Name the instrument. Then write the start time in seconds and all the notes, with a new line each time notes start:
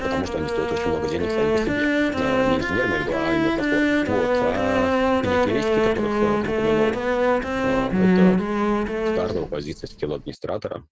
cello
0.00 C4
0.24 A#3
1.19 A3
1.66 D4
2.13 C4
2.60 F4
3.12 E4
3.59 D4
4.06 B3
4.55 C4
5.24 B3
5.48 A3
5.96 G#3
6.46 A3
6.93 B3
7.42 C4
7.91 F#3
8.38 G#3
8.87 A3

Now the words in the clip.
потому что они стоят очень много денег сами по себе. Не инженерами, а именно платформы. Вот, а паникерички, которых ты упомянул, это стартовая позиция скилл-администратора,